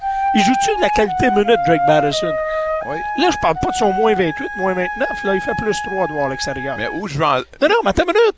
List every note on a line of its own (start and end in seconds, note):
0.00 0.69 G5
0.69 1.05 G#5
1.05 1.41 F#5
1.43 2.11 F5
2.11 2.80 D#5
2.80 3.51 G#5
3.53 4.21 F#5
4.21 7.02 G#5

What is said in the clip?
Il joue-tu de la qualité minute, Drake Batterson? Oui. Là, je parle pas de son moins 28, moins 29. Là, il fait plus 3 de voir à l'extérieur. Mais où je veux en- Non, non, mais attends une minute.